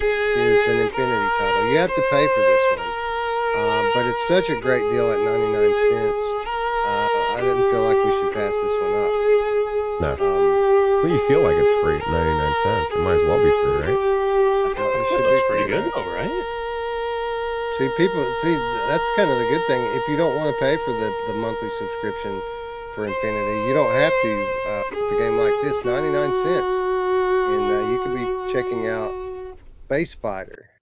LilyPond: \new Staff \with { instrumentName = "violin" } { \time 4/4 \tempo 4 = 65 gis'4 ais'4 c''4 ais'4~ | ais'4 gis'2 ais'4 | g'4 gis'2 g'4 | gis'4 ais'4 gis'4 g'4 |
c''4 ais'2.~ | ais'1~ | ais'4 c''2 gis'4 | fis'1 | }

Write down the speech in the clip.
is an Infinity title. You have to pay for this one, uh, but it's such a great deal at 99 cents. Uh, I didn't feel like we should pass this one up. No, Um, well, you feel like it's free at ninety nine cents. It might as well be free, right? That, No, co- it that should be looks pretty free, good right? though, right? See, people see that's kind of the good thing. If you don't want to pay for the the monthly subscription for Infinity, you don't have to uh, with a game like this, ninety nine cents, and uh, you could be checking out Space Fighter.